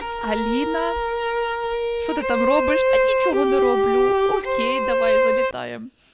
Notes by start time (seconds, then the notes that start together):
0.00 A#4
2.21 C5
3.32 G4
4.44 C5